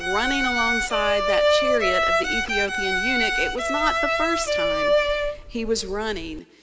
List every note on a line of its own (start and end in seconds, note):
0.00 0.90 F#5
0.90 1.79 D5
1.80 2.23 E5
2.23 2.46 F#5
2.48 2.67 G5
2.67 3.57 F#5
3.58 4.46 E5
4.46 5.36 D5